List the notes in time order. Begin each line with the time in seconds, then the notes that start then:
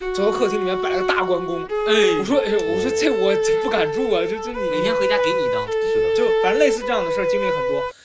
0.00 F#4
1.68 G#4
2.30 A4
4.53 B4
5.67 A4
6.80 B4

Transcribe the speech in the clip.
走到客厅里面摆了个大关公，哎我说哎呦，我说这我不敢住啊，就就你每天回家给你一刀，是的，就反正类似这样的事儿经历很多，